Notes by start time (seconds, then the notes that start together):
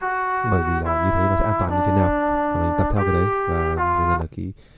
0.01 F#4
0.85 E4
1.69 D4
2.97 G4
3.77 F4